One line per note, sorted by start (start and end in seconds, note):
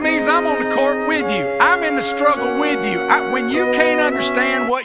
0.00 1.19 C4
0.00 1.18 D#4
0.00 2.34 G#4
0.00 1.18 D#5
1.18 3.53 C#4
1.18 2.34 C#4
1.18 2.36 F5
2.34 3.52 A#3
2.34 4.69 F#4
2.34 3.53 F#5
3.53 4.70 B3
3.53 4.13 B3
3.53 4.11 D#5
4.11 4.70 C#4
4.11 4.70 E5